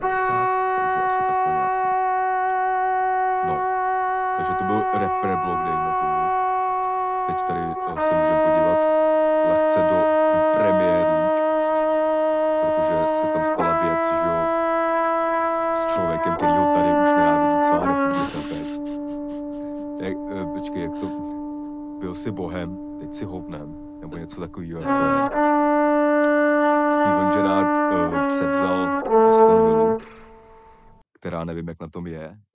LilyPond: \new Staff \with { instrumentName = "trombone" } { \time 4/4 \tempo 4 = 64 fis'1~ | fis'1~ | fis'8 dis'2.~ dis'8~ | dis'2~ dis'8 e'4.~ |
e'4. d'4. cis'8 d'8~ | d'1~ | d'2~ d'8 cis'8 d'4~ | d'2 cis'4 a4 | }